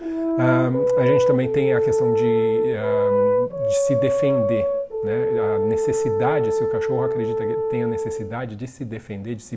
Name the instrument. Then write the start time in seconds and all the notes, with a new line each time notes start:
horn
0.00 E4
0.70 B4
1.42 A4
2.80 B4
3.49 C#5
4.90 A4